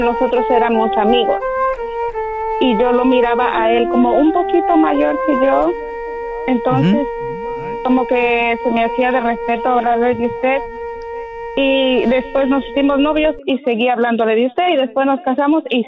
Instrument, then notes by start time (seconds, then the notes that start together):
flute
0.00 A#4
0.34 A4
0.73 G4
1.40 C5
1.76 A#4
2.13 A4
2.83 A#4
3.53 F4
4.24 G4
4.93 C5
5.65 A#4